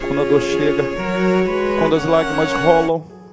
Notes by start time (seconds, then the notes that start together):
0.00 C#4 F4 G#4 C#5
0.96 F#3 F#4 A#4
1.45 G#3 B4
1.92 A#3 C#4 C#5 F#5